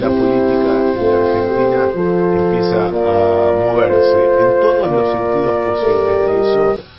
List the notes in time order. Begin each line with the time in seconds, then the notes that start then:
0.00 C4 E4 G4 C5
0.95 A3 C4 F4
1.46 G4
1.93 F3 F4 A4
2.90 A#3 A#4 D5
3.88 A3 C5
4.82 A#3 A#4 D5
5.80 A3 G4
6.26 G3 D#5